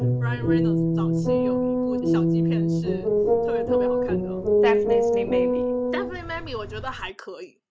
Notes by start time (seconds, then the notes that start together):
0.00 B2
0.44 E3
1.24 B3
2.02 E3
2.85 F#3
3.04 G#3
3.26 A#3
3.68 B3
4.09 F#3
4.44 G#3
4.85 A#3
5.29 B3